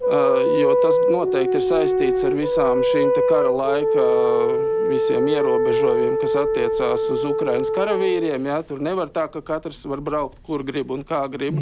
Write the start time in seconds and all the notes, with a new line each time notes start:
0.00 B4
1.19 F#4
2.41 B4
3.64 A4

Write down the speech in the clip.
Jo tas noteikti ir saistīts ar visām šīm kara laika visiem ierobežojumiem, kas attiecās uz Ukraiņas karavīriem. Ja? Tur nevar tā, ka katrs var braukt, kur grib un kā grib.